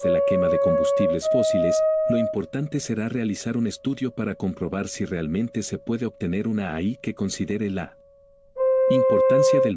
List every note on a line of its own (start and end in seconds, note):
0.00 1.18 C#5
1.21 2.39 D#5
2.39 8.56 C#5
8.56 9.71 C5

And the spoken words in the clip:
de la quema de combustibles fósiles, lo importante será realizar un estudio para comprobar si realmente se puede obtener una AI que considere la importancia del